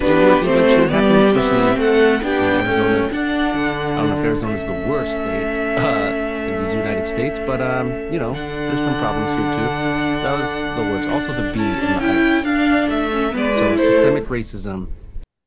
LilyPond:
<<
  \new Staff \with { instrumentName = "violin" } { \time 4/4 \tempo 4 = 135 b'4 c''4 d''4 e''4 | fis''4 g''2 fis''4~ | fis''2 e''2~ | e''1~ |
e''2~ e''8. fis''4~ fis''16~ | fis''1~ | fis''2 a''4 g''4 | f''4 e''4 d''4 c''4 | }
  \new Staff \with { instrumentName = "violin" } { \time 4/4 g'4. fis'8 g'2 | a'4 g'4 a'2~ | a'1~ | a'1~ |
a'1~ | a'1~ | a'1~ | a'2 b'4 a'4 | }
  \new Staff \with { instrumentName = "viola" } { \time 4/4 d'4 c'4 b4 c'4~ | c'4 d'4 a4 d'4~ | d'2 cis'2~ | cis'1~ |
cis'2~ cis'8. d'4~ d'16~ | d'1~ | d'2 e'8 d'8 e'4 | d'4. cis'8 b8 e'4. | }
  \new Staff \with { instrumentName = "cello" } { \time 4/4 b4 a4 g4 b4 | a4 b4 cis'4 d'4 | d2 a2~ | a1~ |
a2~ a8. d4~ d16~ | d1~ | d4 d'4 cis'2 | d'4 a4 gis4 a4 | }
>>